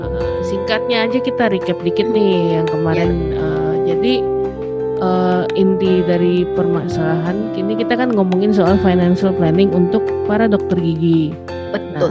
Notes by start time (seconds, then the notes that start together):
0.00 B4
1.82 A4
3.15 G4
4.55 A4
6.38 G4
6.79 F4
7.26 E4
8.16 F#4
9.10 G4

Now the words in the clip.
uh, singkatnya aja kita recap dikit nih yang kemarin yeah. uh, jadi uh, inti dari permasalahan kini kita kan ngomongin soal financial planning untuk para dokter gigi Betul.